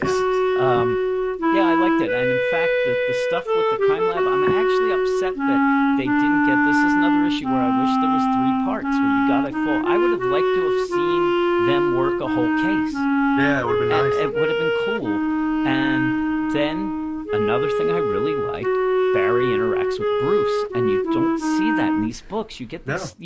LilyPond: \new Staff \with { instrumentName = "clarinet" } { \time 4/4 \tempo 4 = 87 fis'2 e'4 b'4~ | b'4 a'8 g'16 a'16 fis'4.~ fis'16 cis'16~ | cis'8. d'2 c'4~ c'16~ | c'8. cis'4 dis'8 f'8 fis'4 f'16~ |
f'4.~ f'16 dis'4 cis'4 gis'16~ | gis'8. ais'4 dis'2~ dis'16~ | dis'4 gis'2 fis'4~ | fis'4 gis'4 fis'8 e'8 dis'4 | }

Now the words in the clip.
Yeah. Um, yeah, I liked it. And in fact, the, the stuff with the crime lab, I'm actually upset that they didn't get this is another issue where I wish there was three parts where you got a full I would have liked to have seen them work a whole case. Yeah, it would have been And nice. It would have been cool. And then another thing I really liked, Barry interacts with Bruce, and you don't see that in these books. You get these, No.